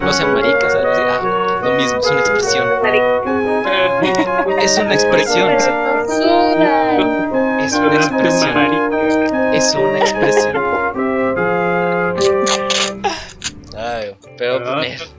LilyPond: <<
  \new Staff \with { instrumentName = "trumpet" } { \time 4/4 \tempo 4 = 148 fis''4 f''4 dis''4 cis''4 | dis''4 f''4 fis''4 dis''4 | gis''2 ais''8 gis''8 ais''4 | gis''4 f''2 g''4~ |
g''2 gis''4 g''4 | gis''2 g''4 gis''4 | ais''4 gis''4 f''4 e''4 | f''2 d''2 | }
  \new Staff \with { instrumentName = "horn" } { \time 4/4 ais'8 b'8 cis''4. b'8 ais'4 | b'2 cis''4 b'4 | gis'4 cis''2. | c''4 ais'2.~ |
ais'2 c''4 ais'4 | c''4 ais'2 c''4 | cis''4 c''4 gis'8 ais'8 c''4~ | c''1 | }
  \new Staff \with { instrumentName = "trombone" } { \time 4/4 cis'4. fis'2~ fis'8~ | fis'4 gis'4 fis'2~ | fis'8 dis'8 f'4 fis'8 f'8 dis'4~ | dis'4 d'2 dis'4~ |
dis'2. f'4 | dis'4 f'4 dis'2~ | dis'2 f'4 g'4 | gis'2 g'2 | }
  \new Staff \with { instrumentName = "tuba" } { \time 4/4 fis8 gis8 ais4 b4 fis4 | b4 ais8 gis8 ais4 b4 | c'4 cis'4 fis4 g4 | gis4 ais2 dis'4~ |
dis'4 d'4 c'4 d'4 | c'4 d'4 dis'4 c'4 | g4 gis4 cis'4 c'4 | f2 g2 | }
>>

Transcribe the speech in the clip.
No sean maricas, algo así. Ah, bueno, lo mismo, es una expresión. Es una expresión, sí. Pero no sudan. Es una expresión. Es una expresión. Ay, pero No, mira,